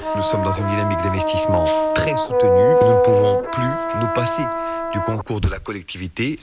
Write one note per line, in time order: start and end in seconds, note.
0.00 0.58 D#4
0.58 1.16 E4
1.16 2.28 D#4
2.28 3.44 B3
3.44 5.17 E4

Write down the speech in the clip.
Nous sommes dans une dynamique d'investissement très soutenue. Nous ne pouvons plus nous passer du concours de la collectivité.